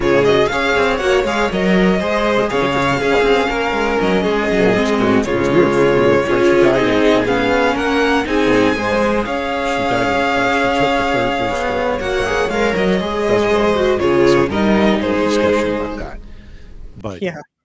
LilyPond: <<
  \new Staff \with { instrumentName = "violin" } { \time 4/4 \tempo 4 = 120 cis''8 dis''8 f''4 fis''8 f''8 dis''4~ | dis''4 f''2. | dis''2~ dis''8 cis''4.~ | cis''4. dis''4 f''4 fis''8~ |
fis''8 gis''2 f''4.~ | f''1 | fis''4 f''8 dis''2~ dis''8 | cis''4 dis''4 c''2 | }
  \new Staff \with { instrumentName = "violin" } { \time 4/4 gis'4 cis''2. | c''4 cis''4 gis'4 ais'4~ | ais'8 gis'4. fis'8 f'4.~ | f'8 gis'2. ais'8~ |
ais'8 gis'4 c''4 cis''4.~ | cis''1~ | cis''2. c''4 | gis'4 ais'4 gis'2 | }
  \new Staff \with { instrumentName = "viola" } { \time 4/4 f'8 fis'8 gis'4 fis'8 gis'8 ais'4 | gis'2 cis'2~ | cis'4. c'4 gis4.~ | gis8 f'4 dis'4 cis'4.~ |
cis'8 dis'4 gis'2~ gis'8~ | gis'1 | fis'8 gis'8 ais'4 gis'4. fis'8 | f'4 dis'2. | }
  \new Staff \with { instrumentName = "cello" } { \time 4/4 cis4 cis'8 c'8 ais8 gis8 fis4 | gis4 cis4 cis'8 c'8 ais8 gis8 | fis8 gis8 fis8 gis4 cis4.~ | cis8 cis'4 c'4 b4 ais8~ |
ais8 c'4 gis4 cis'4.~ | cis'2. b4 | ais4 gis8 fis8 gis2 | cis4 g4 gis2 | }
>>